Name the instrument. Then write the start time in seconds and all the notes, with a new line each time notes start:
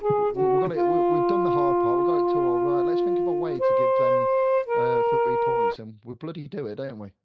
saxophone
0.00 G#4
0.32 F#4
0.70 F4
3.59 C5
4.65 A#4